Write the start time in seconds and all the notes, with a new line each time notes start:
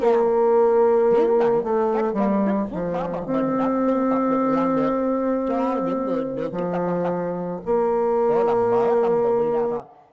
0.00 A#3
1.63 A3
2.13 G3
2.73 F3
3.25 C4
6.51 F3
7.65 A#3